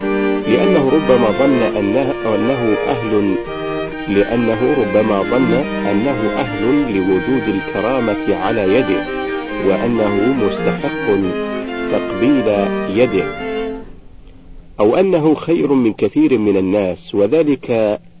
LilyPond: <<
  \new Staff \with { instrumentName = "violin" } { \time 4/4 \tempo 4 = 139 g'4 d''4 dis''4 f''8 dis''8 | d''1 | dis''4 g''2. | f''4 dis''8 f''2~ f''8 |
g''2~ g''8 f''8 g''4~ | g''2. f''4 | dis''8 f''8 g''4 dis''4 f''8 dis''8 | d''4 dis''4 f''2 | }
  \new Staff \with { instrumentName = "violin" } { \time 4/4 d'4 a'4 ais'4 c''4 | ais'1~ | ais'2 c''2 | f'4 ais'4 c''4 ais'4~ |
ais'1 | d''4 g'4 c''4 f'4 | g'8 gis'8 ais'4 gis'8. fis'16 f'4~ | f'4 g'4 f'8 g'8 a'4 | }
  \new Staff \with { instrumentName = "viola" } { \time 4/4 ais4 d'4 g'4 f'4~ | f'4. g'16 gis'4~ gis'16 g'8 f'8 | g'4 dis'2. | d'4 dis'2 d'4 |
dis'1 | d'4 dis'2 d'8 c'8 | ais4 dis'8 cis'8 c'2 | ais2. c'4 | }
  \new Staff \with { instrumentName = "cello" } { \time 4/4 g4 fis4 g4 a4 | ais1 | dis4 dis'8 d'8 c'8 ais8 gis8 g8 | gis8 f8 g4 gis4 ais4 |
dis2 dis'4. d'8 | c'8 b8 c'8 ais8 gis8 g8 gis4 | g8 f8 dis4 gis4 a4 | ais4 g4 d4 a4 | }
>>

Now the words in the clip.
لأنه ربما ظن أنه, أنه أهل لأنه ربما ظن أنه أهل لوجود الكرامة على يده وأنه مستحق تقبيل يده. أو أنه خير من كثير من الناس وذلك